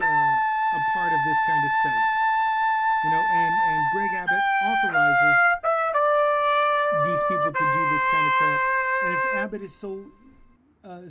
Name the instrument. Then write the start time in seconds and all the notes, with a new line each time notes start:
trumpet
0.00 A5
4.26 G5
4.92 F5
5.63 E5
5.93 D5
7.53 C5